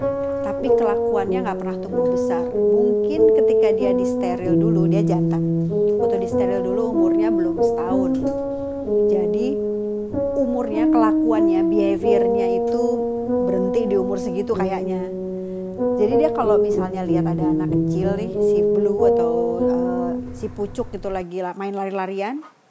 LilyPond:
\new Staff \with { instrumentName = "tuba" } { \time 4/4 \tempo 4 = 95 cis'4 ais4 fis4 b4 | gis4 a4 b4 e4~ | e4 gis8 ais8 b4 e'4 | ais8 c'8 cis'4 gis2 |
cis'4 dis'4 e'4 ais4~ | ais4 b2 fis4~ | fis4 b8 ais8 gis8 fis8 e8 dis8 | e8 fis8 gis4 ais4 b4 | }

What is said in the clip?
tapi kelakuannya nggak pernah tumbuh besar. Mungkin ketika dia di steril dulu dia jantan. Waktu di steril dulu umurnya belum setahun. Jadi umurnya kelakuannya behaviornya itu berhenti di umur segitu kayaknya. Jadi dia kalau misalnya lihat ada anak kecil nih si blue atau uh, si pucuk gitu lagi main lari-larian